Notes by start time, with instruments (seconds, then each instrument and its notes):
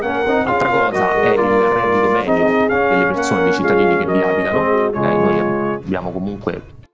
0.00 tuba A#3, trombone C#4, horn A#4, trumpet F#5
0.25 tuba C4, trombone D#4
0.46 tuba C#4, trombone F4, horn G#4, trumpet F5
0.69 tuba A#3, horn C#5
0.90 tuba F#3, trombone F#4, horn A#4, trumpet D#5
1.15 tuba G#3
1.36 tuba A#3, trombone F4, trumpet D5
2.23 tuba C4, trombone D#4, horn G#4, trumpet D#5
2.68 trombone C#4, tuba C#4, trumpet F5
3.14 tuba A#3, horn A#4, trumpet F#5
3.59 tuba G#3, horn F4, trumpet F5
4.02 tuba F#3, horn A#4, trumpet D#5
4.49 tuba G#3, trombone C4, horn G#4
4.72 horn F#4
4.92 tuba C#3, trombone G#3, horn F4, trumpet C#5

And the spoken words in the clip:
Altra cosa è il reddito medio delle persone, dei cittadini che vi abitano. Okay? Noi abbiamo comunque